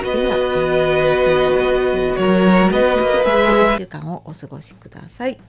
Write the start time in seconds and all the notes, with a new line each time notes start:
0.00 B3 F#4 B4 D#5
2.16 F#3 A#4 C#5
2.71 B3 B4 D#5
3.00 A#3
3.24 G#3 G#4 E5